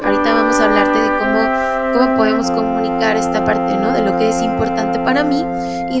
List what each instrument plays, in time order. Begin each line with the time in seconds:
0.00 bassoon B3, clarinet D4, oboe G4, flute D5
1.20 bassoon C4, clarinet C4, flute E5
2.41 bassoon F3, oboe A4, flute F5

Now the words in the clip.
ahorita vamos a hablarte de cómo, cómo podemos comunicar esta parte, ¿no? De lo que es importante para mí y